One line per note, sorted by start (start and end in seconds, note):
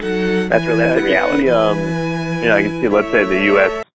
0.00 0.50 F#3
0.00 0.48 D#4
0.00 0.48 A4
0.00 0.49 F#5
0.50 0.98 E3
0.50 1.20 E4
0.50 2.90 B4
0.50 0.96 G#5
0.96 1.46 B3
0.96 1.44 F#5
1.20 1.44 D#4
1.46 2.89 E3
1.46 3.39 E4
1.46 2.90 G#5
2.89 3.83 A3
2.89 3.83 C#5
2.89 3.83 E5
3.40 3.83 A4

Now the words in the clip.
that's really that's the reality. See, um, you know, I can see. Let's say the U.S.